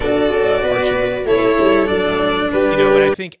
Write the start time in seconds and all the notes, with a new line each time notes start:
0.00 D4 F#4 A4 D5
0.31 C#4
0.62 B3 B4
1.24 A3 E4 A4 C#5
1.59 G3
1.86 F#3 D4 D5
2.52 G3 G4 B4